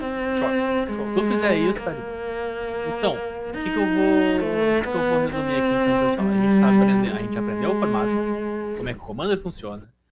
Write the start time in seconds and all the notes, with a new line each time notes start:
0.00 C4
0.87 G#3
1.78 A#3
3.54 D#4
4.40 A3
4.84 B3
5.32 C4
6.18 G3
7.08 G#3